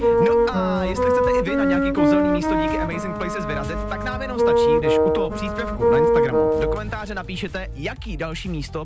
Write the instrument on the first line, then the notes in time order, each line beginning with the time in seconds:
bassoon
0.00 A#3
0.52 F#3
0.94 B3
1.46 C#4
1.94 D4
2.40 D#4
2.91 G#3
4.36 A#3
4.81 D#3
5.29 G#3
5.79 A#3
6.29 D#3